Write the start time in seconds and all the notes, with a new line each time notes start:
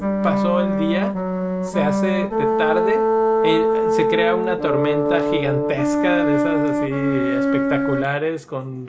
0.00 G3
1.13 F#3
1.72 G3
2.29 A3
4.58 D3
5.75 D4
6.89 C#4